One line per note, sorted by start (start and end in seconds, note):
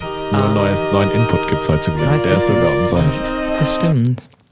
0.00 1.98 D#3
0.00 1.95 G4
0.00 3.43 A#4
0.00 1.96 D#5
1.95 2.95 A#3
1.95 2.93 F4
1.95 2.94 D5
2.93 3.92 C4
2.93 3.92 D#4
2.93 3.92 D#5
3.43 3.92 A4